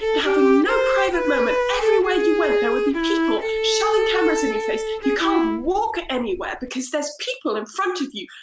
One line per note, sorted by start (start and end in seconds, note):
0.00 0.23 A4
0.24 0.65 G4
0.65 1.11 C5
1.12 1.81 B4
1.81 2.03 A4
2.04 2.94 G#4
2.94 3.39 E4
3.41 5.00 A4
5.02 5.19 G#4
5.19 5.65 E4